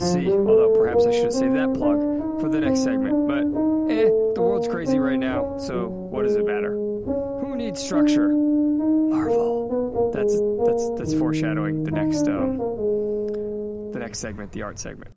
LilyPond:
\new Staff \with { instrumentName = "tuba" } { \time 4/4 \tempo 4 = 136 f8 g8 a4 ais4 c'4 | d'4 dis'4 c'4 d'4 | dis'4 a4 ais4 c'4 | cis'4 fis4 gis2 |
cis'2 d'2 | dis'4 ais4 b8 ais8 gis4 | ais4 dis2 dis'8 d'8 | c'8 ais8 gis2. | }